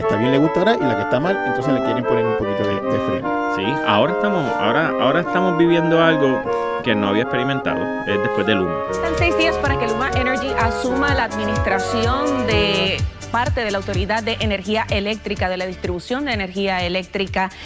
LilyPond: <<
  \new Staff \with { instrumentName = "clarinet" } { \time 4/4 \tempo 4 = 149 e''2 f''4 g''4 | e''4 c''4 d''4 dis''4 | f''4 g''4 f''2 | dis''4 f''4 g''4 gis''4 |
cis''4 dis''4 f''4 gis''4~ | gis''4 f''8 dis''2~ dis''8 | cis''4 fis''4 f''4 fis''4 | gis''4 fis''8 e''8 dis''4 cis''8 dis''16 e''16 | }
  \new Staff \with { instrumentName = "saxophone" } { \time 4/4 cis''8 b'8 a'2 g'4~ | g'4 a'4 b'4 c''4 | ais'2 c''4 ais'4 | c''4 ais'2 c''4 |
ais'4 gis'2. | c''4 cis''2 c''4 | gis'4 cis''4 b'4 ais'4 | cis''2 b'2 | }
  \new Staff \with { instrumentName = "trombone" } { \time 4/4 a'4 e'4 d'2 | c'8 d'8 e'8 fis'8 g'2 | f'4 dis'2 d'4 | g'4 f'4 dis'2 |
f'4 dis'4 cis'4 dis'4 | gis'2 ais'4 gis'8 fis'8 | f'4 fis'4 gis'4 cis'4 | e'4 fis'2 gis'4 | }
  \new Staff \with { instrumentName = "tuba" } { \time 4/4 a8 b8 cis'8 a8 d'4 b4 | c'4 a4 g4 c'4 | d'4 dis'4 gis4 ais4 | c'4 d'4 dis'4 c'4 |
ais4 c'4 cis'4 c'4 | gis4 cis'4 fis4 gis4 | cis4 ais4 gis4 fis4 | cis'8 b8 ais4 b4 e4 | }
>>